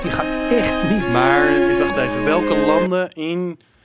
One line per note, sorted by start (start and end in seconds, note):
0.00 0.95 C4
0.00 0.97 D#4
0.00 0.99 D#5
0.00 2.87 G#5
0.97 1.93 C#4
0.97 1.92 F4
0.97 2.41 C#5
1.93 2.87 G#3
1.93 2.87 D#4
2.41 2.87 C5